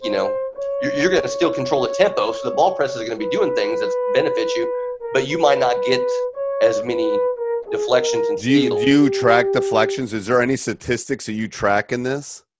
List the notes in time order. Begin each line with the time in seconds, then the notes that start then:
0.00 C5
0.55 C#5
3.17 B4
5.00 A#4
5.29 B4
6.33 C#5
6.86 B4
7.37 A#4
7.66 G#4
7.89 A#4
8.45 G#4
8.97 G4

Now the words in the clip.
You know, you're, you're going to still control the tempo. So the ball press is going to be doing things that benefit you, but you might not get as many deflections and Do you steals. do you track deflections? Is there any statistics that you track in this?